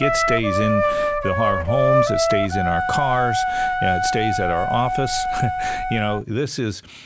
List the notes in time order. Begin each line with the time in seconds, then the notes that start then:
0.00 E5
0.42 D5
1.21 C#5
1.67 D5
2.06 E5
2.49 F#5